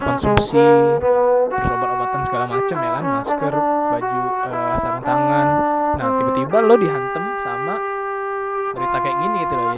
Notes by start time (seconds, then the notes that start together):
0.00 C#4
0.22 G#3
0.52 A#3
1.00 B3
1.50 F#4
2.50 G4
2.75 E4
3.00 C#4
3.27 D4
3.38 C#4
3.50 D4
4.00 F#4
4.52 E4
5.02 D4
5.99 C4
6.50 G4
8.76 F4